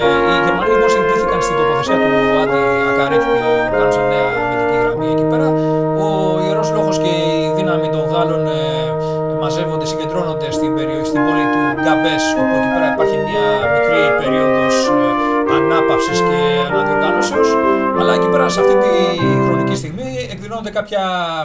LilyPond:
<<
  \new Staff \with { instrumentName = "trumpet" } { \time 4/4 \tempo 4 = 97 ais'4 c''4 cis''4 dis''4 | f''4 g''4 f''2 | g''1~ | g''1~ |
g''2 gis''4 g''4 | gis''4 ais''4 f''4 dis''4 | d''4 c''2 ais'4 | c''4 d''2 c''4 | }
  \new Staff \with { instrumentName = "horn" } { \time 4/4 f'4 c''4. ais'8 gis'4~ | gis'4 ais'4 c''4 ais'4~ | ais'1~ | ais'1~ |
ais'1 | c''8 f''8 ais'8 dis''8 d''4 c''4~ | c''8 ais'4. a'4 g'8 f'8 | e'4 a'4 g'8 f'8 e'4 | }
  \new Staff \with { instrumentName = "trombone" } { \time 4/4 cis'4 f'2 dis'4 | cis'4. dis'4. d'4 | dis'1~ | dis'1~ |
dis'2 f'4 dis'4~ | dis'2 ais'8 gis'8 g'4 | f'4 g'4 f'4 d'4 | c'2 b4 g4 | }
  \new Staff \with { instrumentName = "tuba" } { \time 4/4 ais4 a4 ais4 c'4 | cis'4 ais4 gis4 ais4 | dis1~ | dis1~ |
dis4 dis'4 d'4 dis'4 | c'4 g8 gis8 ais4 c'4 | d'4 e'4 f4 g4 | a8 g8 f4 g4 c4 | }
>>